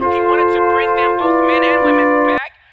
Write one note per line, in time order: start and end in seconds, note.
0.00 1.20 F4
0.00 2.38 F4
0.00 1.20 A4
0.00 1.20 C5
1.20 1.80 E4
1.20 2.38 B4
1.20 2.38 D5
1.81 2.38 D4